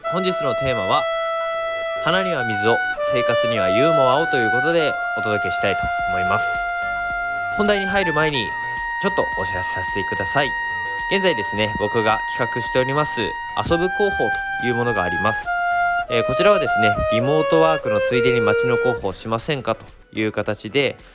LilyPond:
\new Staff \with { instrumentName = "clarinet" } { \time 4/4 \tempo 4 = 101 e''1 | fis''4 d''4 e''4 fis''4 | f''1~ | f''4 g''8 a''8 ais''2~ |
ais''1~ | ais''2. g''4~ | g''4 gis''4 f''4 dis''4 | f''8 dis''8 cis''4 c''8 ais'4. | }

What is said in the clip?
本日のテーマは花には水を生活にはユーモアをということでお届けしたいと思います。本題に入る前にちょっとお知らせさせてください。現在ですね僕が企画しております遊ぶ広報というものがあります。えー、こちらはですねリモートワークのついでに街の広報しませんかという形で